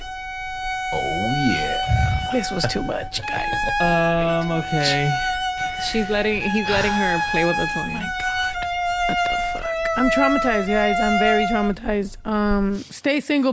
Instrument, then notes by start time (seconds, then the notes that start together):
violin
0.00 F#5
3.21 G#5
4.27 F#5
6.40 G#5
8.00 F#5
8.54 F5
9.61 E5
10.66 F5